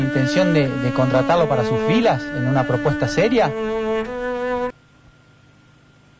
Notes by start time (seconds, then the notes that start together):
0.00 D4
0.66 C#4
1.36 A3
2.02 D4
3.38 A3
4.05 B3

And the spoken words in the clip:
intención de contratarlo para sus filas en una propuesta seria?